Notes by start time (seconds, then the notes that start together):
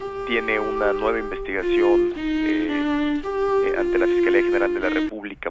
0.00 G4
1.60 F4
2.16 D#4
2.68 D4
3.23 G4
3.75 F4
4.81 D#4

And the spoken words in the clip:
tiene una nueva investigación ante la Fiscalía General de la República